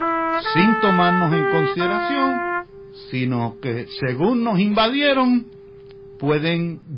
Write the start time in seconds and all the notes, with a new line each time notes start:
0.00 E4
0.44 A4
1.31 G4
1.78 F4
2.66 G4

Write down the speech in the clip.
sin tomarnos en consideración, sino que según nos invadieron, pueden